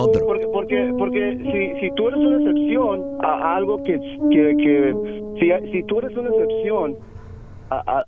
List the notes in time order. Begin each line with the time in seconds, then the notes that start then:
0.00 A3
0.69 B3
1.44 C#4
2.13 D4
2.80 C#4
4.20 D4
4.89 G#3
6.27 A3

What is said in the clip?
otro? Porque, porque, porque si, si tú eres una excepción a, algo que, que, que si, si tú eres una excepción a,